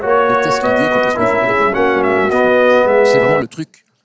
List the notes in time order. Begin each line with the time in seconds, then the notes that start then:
0.00 A#3 F#4 C#5
0.06 C#5
0.60 B3 D#5
0.90 B4
1.14 C#4 E4 A#4 E5
1.45 G#4
1.72 A#3 C#4 F#4 F#5
2.03 E5
2.30 B3 D#5
2.84 G#3 G#4 E5